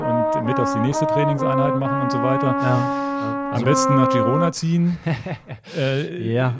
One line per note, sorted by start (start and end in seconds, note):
0.00 0.43 D#4
0.43 0.89 C#4
0.92 1.37 D#4
1.37 1.80 C4
1.80 3.62 C#4
3.62 4.53 C4